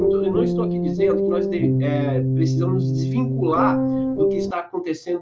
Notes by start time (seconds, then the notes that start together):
0.00 G3
0.33 F3
0.97 G3
1.59 C3
3.55 C4
4.16 G3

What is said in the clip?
eu não estou aqui dizendo que nós de, é, precisamos desvincular do que está acontecendo